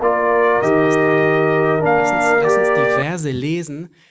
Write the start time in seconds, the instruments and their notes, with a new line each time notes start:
0.00 tuba A#3, trombone F4, horn A#4, trumpet D5
0.61 tuba D#3, trombone G4, trumpet D#5
1.79 tuba A#3, trombone D4, trumpet F5
2.43 trombone G4, trumpet D5